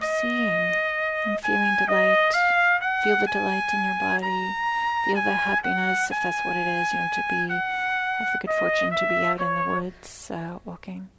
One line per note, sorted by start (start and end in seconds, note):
0.00 1.41 D#5
1.42 1.88 G#5
1.88 2.33 D#5
2.33 2.80 F5
2.81 3.26 F#5
3.26 4.20 G#5
4.21 5.15 A#5
5.15 5.61 G#5
5.62 6.09 F#5
6.10 7.49 G#5
7.49 8.42 F#5
8.46 8.90 D#5
8.90 9.37 E5
9.37 9.84 C#5